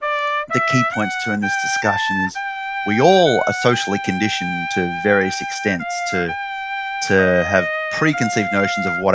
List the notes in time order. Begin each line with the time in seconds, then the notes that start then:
0.01 D5
0.49 E5
0.91 F#5
1.41 G5
1.83 A5
2.34 G5
3.25 F#5
3.71 G5
5.79 F5
6.27 G5
7.18 D#5
8.12 F5